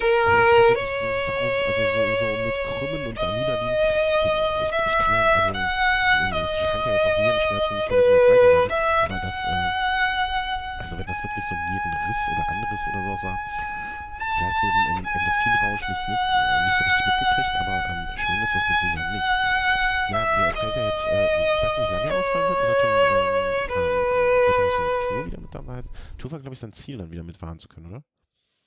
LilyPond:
\new Staff \with { instrumentName = "violin" } { \time 4/4 \tempo 4 = 76 ais'4 cis''2. | dis''2 e''4 fis''4 | dis''2 b'4 e''8 fis''8~ | fis''2 gis''2~ |
gis''2 a''4 gis''4 | fis''2. gis''4 | fis''4. e''8 dis''2 | cis''2 b'2 | }